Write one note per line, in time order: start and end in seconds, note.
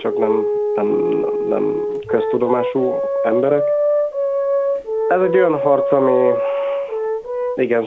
0.00 2.06 G#4
2.06 2.40 A4
2.40 2.75 B4
2.76 3.45 C#5
3.45 4.11 D5
4.11 4.80 C#5
4.84 5.19 A4
5.19 5.51 B4
5.51 6.88 C#5
6.88 7.23 A4
7.24 7.58 B4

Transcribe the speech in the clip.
csak nem, nem, nem köztudomású emberek. Ez egy olyan harc, ami, igen,